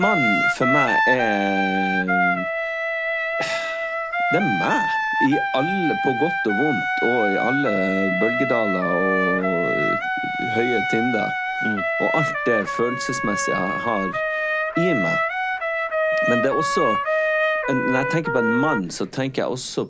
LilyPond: \new Staff \with { instrumentName = "trumpet" } { \time 4/4 \tempo 4 = 102 f''4 e''8 a''8 g''4. f''8 | e''2. f''8 g''8 | a''4 g''2 fis''4~ | fis''4 e''2 d''4 |
e''4 fis''2. | e''4 d''8 cis''2~ cis''8 | dis''4 e''4 fis''8 e''8 dis''4 | cis''4 dis''4 b'4 ais'4 | }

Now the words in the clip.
mann for meg er Det er meg. I alle, på godt og vondt, og i alle bølgedaler og høye tinder. Og alt det følelsesmessige jeg har i meg. Men det er også Når jeg tenker på en mann, så tenker jeg også